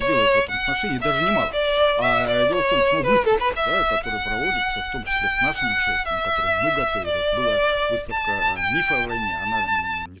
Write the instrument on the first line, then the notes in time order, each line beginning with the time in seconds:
violin
0.00 C#5
0.48 F#5
1.01 E5
1.52 D5
2.01 E5
2.27 D5
2.53 C#5
3.03 B4
3.24 A4
3.40 B4
3.55 E5
4.03 F#5
5.06 G5
5.55 F#5
6.05 E5
7.04 D5
8.10 A5
8.56 G5
9.09 A5